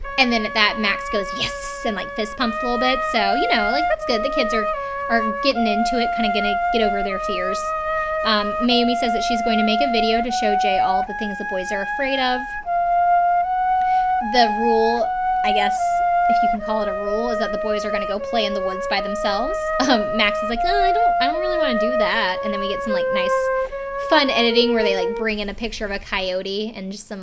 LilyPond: \new Staff \with { instrumentName = "flute" } { \time 4/4 \tempo 4 = 76 cis''2. dis''4 | f''4 dis''4 cis''4 f''4~ | f''4 dis''2 f''4~ | f''4 fis''4 gis''2 |
f''4 fis''4 gis''4 fis''4 | f''4 dis''2 cis''4 | dis''2 f''4 dis''4 | cis''4 c''4 cis''4 ais'4 | }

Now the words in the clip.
And then at that, Max goes, yes, and like fist pumps a little bit. So, you know, like that's good. The kids are, are getting into it, kind of going to get over their fears. Um, Mayumi says that she's going to make a video to show Jay all the things the boys are afraid of. The rule, I guess, if you can call it a rule, is that the boys are going to go play in the woods by themselves. Um, Max is like, oh, I don't, I don't really want to do that. And then we get some like nice, fun editing where they like bring in a picture of a coyote and just some